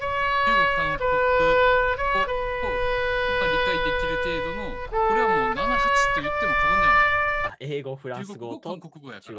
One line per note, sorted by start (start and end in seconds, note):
0.00 0.98 C#5
0.99 1.97 B4
1.97 2.27 C#5
2.27 4.88 B4
4.91 5.56 A4
5.56 6.21 C#5
6.23 7.50 D5